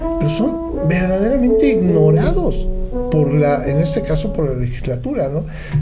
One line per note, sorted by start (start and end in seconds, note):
0.00 0.72 E4
0.74 1.46 C#4
1.46 1.83 A3
1.86 2.20 G#3
2.20 2.92 F#3
2.92 3.65 B3
3.66 4.38 C#4